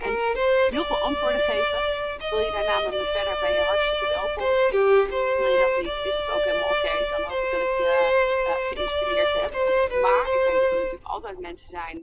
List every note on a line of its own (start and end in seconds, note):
0.00 0.35 A#4
0.35 0.71 C5
0.72 2.19 D5
2.20 2.91 D#5
2.91 4.38 D5
4.39 4.72 C5
4.72 5.08 G4
5.11 5.84 C5
5.84 7.29 D5
7.29 8.75 C5
8.76 9.49 D5
9.53 9.89 C5
9.89 10.24 B4
10.24 10.97 C5